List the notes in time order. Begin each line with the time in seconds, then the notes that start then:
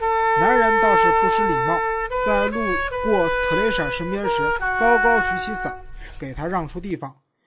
0.00 A4
2.10 B4
2.51 C#5
2.91 B4
4.23 A#4
4.59 F#4